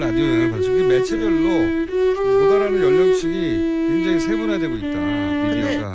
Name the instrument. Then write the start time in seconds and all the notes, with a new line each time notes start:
viola
0.00 E4
0.54 F#4
1.07 E4
1.88 F#4
2.15 G4
2.66 F#4
3.20 E4
4.80 D4